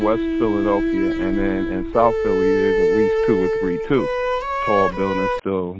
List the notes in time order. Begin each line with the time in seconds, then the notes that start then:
0.00 E4
1.93 A4
3.93 B4
4.41 C#5
4.92 B4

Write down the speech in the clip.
West Philadelphia. And then in South Philly, there's at least two or three, too, tall buildings still